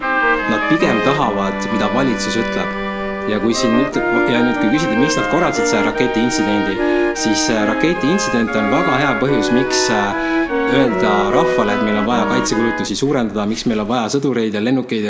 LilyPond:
<<
  \new Staff \with { instrumentName = "trumpet" } { \time 4/4 \tempo 4 = 149 c''4. d''8 dis''4 d''4~ | d''1~ | d''8. dis''4 f''4 g''4~ g''16~ | g''8. f''2 g''4~ g''16~ |
g''8. gis''4 g''4 gis''4~ gis''16~ | gis''4 f''2 fis''8 gis''8 | a''4 gis''4 fis''4 e''4 | dis''4 e''4 cis''4 b'4 | }
  \new Staff \with { instrumentName = "oboe" } { \time 4/4 g'4 gis'4 c''4 b'4~ | b'1~ | b'8. c''4 ais'2 c''16~ | c''4.~ c''16 ais'2~ ais'16~ |
ais'2~ ais'8. gis'4 c''16~ | c''4 cis''2 b'4~ | b'2 cis''4 ais'4 | b'2 ais'4 gis'4 | }
  \new Staff \with { instrumentName = "viola" } { \time 4/4 dis'2 gis'4 d'4~ | d'4.~ d'16 g'2~ g'16~ | g'4.~ g'16 f'4 dis'4~ dis'16~ | dis'4.~ dis'16 d'4 dis'4~ dis'16~ |
dis'8. f'4 dis'2 gis'16~ | gis'2. fis'4~ | fis'4 e'4 cis'4 fis'4~ | fis'4 b8 cis'8 dis'2 | }
  \new Staff \with { instrumentName = "bassoon" } { \time 4/4 c'8 ais8 gis4 g8 f8 g4~ | g1~ | g8. c'8 d'8 dis'8 d'8 dis'8 d'8 c'16~ | c'16 ais8 gis4 ais4 dis4 dis'16~ |
dis'8. d'4 dis'4 c'4 gis16~ | gis4 cis'2 d'4 | dis'4 e'4 ais4 fis4 | b4 gis4 g4 gis4 | }
>>